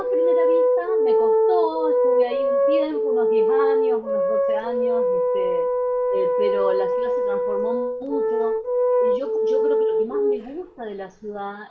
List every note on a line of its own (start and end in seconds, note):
0.00 0.84 B4
0.84 1.70 A4
1.72 2.28 B4
2.28 2.85 C#5
2.91 4.03 A4
4.03 4.61 C#5
4.63 8.08 B4
8.08 8.64 A4
8.64 9.22 B4
9.23 10.09 A4
10.10 10.39 G#4